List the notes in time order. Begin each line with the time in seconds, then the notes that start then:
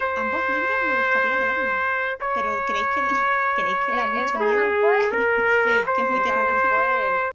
0.00 C5
2.20 C#5
4.39 G#4
5.11 A#4
5.86 C5